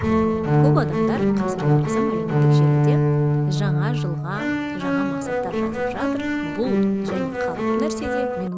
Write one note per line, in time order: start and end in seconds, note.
0.02 0.45 A3
0.45 0.91 D3
0.92 1.15 A3
1.17 1.37 G3
1.37 1.60 F#3
1.61 1.84 D3
1.85 2.30 A3
2.30 4.36 D3
4.37 4.79 D4
4.79 5.25 C#4
5.25 5.48 B3
5.52 5.72 A3
5.72 5.95 B3
5.96 6.17 C#4
6.17 6.63 D4
6.64 7.10 G3
7.11 7.32 C4
7.32 7.55 B3
7.56 8.02 A3
8.02 8.47 B3